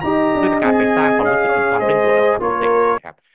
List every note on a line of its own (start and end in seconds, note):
0.00 0.32 D#4
0.00 0.62 G4
0.00 1.48 D#5
0.00 0.59 A#5
0.34 0.61 D4
0.61 1.19 C4
0.61 2.40 G#4
0.61 1.22 G#5
1.19 1.79 C#4
1.19 1.80 F5
1.48 1.78 C#5
1.79 2.38 G#3
1.79 2.39 C5
1.79 2.39 D#5
2.40 2.98 A#3
2.40 2.98 F4
2.40 2.98 A#4
2.40 2.98 C#5